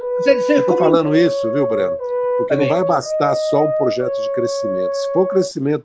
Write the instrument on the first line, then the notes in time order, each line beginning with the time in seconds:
horn
0.00 B4
1.01 C#5
1.99 B4
2.50 C#5
3.02 D#5
4.00 C#5